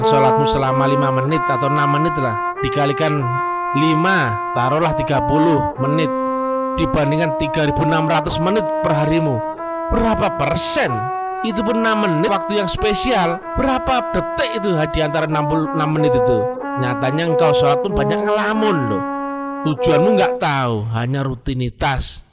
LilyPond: \new Staff \with { instrumentName = "trombone" } { \time 4/4 \tempo 4 = 94 a4 c'4 f'2 | g'4 f'2~ f'8 dis'8 | d'4 c'2 dis'4 | d'4 dis'2 e'4~ |
e'4 fis'4 e'2 | fis'4 e'2. | d'8 cis'8 b4 cis'4 b4 | gis4 cis'2 b4 | }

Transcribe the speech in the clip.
sholatmu selama lima menit atau enam menit lah, dikalikan lima, taruhlah tiga puluh menit, dibandingkan 3600 menit per harimu, berapa persen? Itu pun 6 menit waktu yang spesial. Berapa detik itu di antara 66 menit itu? Nyatanya engkau sholat pun banyak ngelamun loh tujuanmu nggak tahu hanya rutinitas